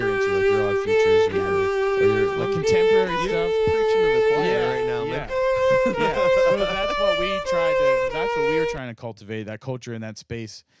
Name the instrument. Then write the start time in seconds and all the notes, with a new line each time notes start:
violin
0.00 G4
0.86 A4
1.31 G4
2.62 A4
3.07 B4
3.27 A4
5.29 C5
5.93 A#4
6.13 C5
6.57 D5
7.44 C5
8.09 A#4